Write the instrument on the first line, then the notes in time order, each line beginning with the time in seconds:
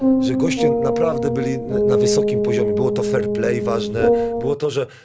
tuba
0.00 C4
0.57 A#3
1.69 G#3
4.00 A#3